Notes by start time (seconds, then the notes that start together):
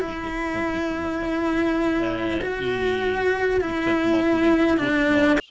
0.00 E4
2.41 F#4
3.61 E4
4.77 D4